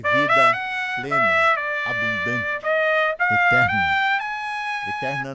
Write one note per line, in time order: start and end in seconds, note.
0.03 0.28 D5
0.28 0.53 E5
0.53 1.05 F#5
1.10 1.56 E5
1.56 2.61 D5
2.62 3.15 D#5
3.19 3.68 F5
3.68 4.19 G5
4.19 5.24 G#5